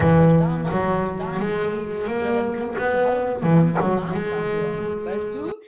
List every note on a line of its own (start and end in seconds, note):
0.00 0.69 E3
0.70 1.39 F#3
1.39 2.07 G#3
2.07 2.76 A#3
2.78 3.42 B3
3.42 3.77 E3
3.81 4.14 F#3
4.14 5.52 G#3